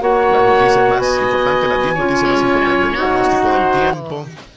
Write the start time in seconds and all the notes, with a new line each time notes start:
0.00 A#3 F#4 C#5 F#5
0.97 B3 D#5 G#5
1.94 C#4 F4 C#5
2.95 D#4 F#4 F#5
3.47 C5